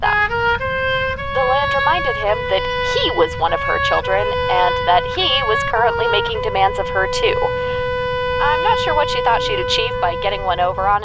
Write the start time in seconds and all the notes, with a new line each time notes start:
0.02 G#4
0.29 A#4
0.59 C5
1.17 C#5
2.27 B4
3.47 C#5
4.02 B4
5.19 C#5
5.74 A#4
6.33 B4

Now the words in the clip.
them. The land reminded him that he was one of her children, and that he was currently making demands of her too. I'm not sure what she thought she'd achieve by getting one over on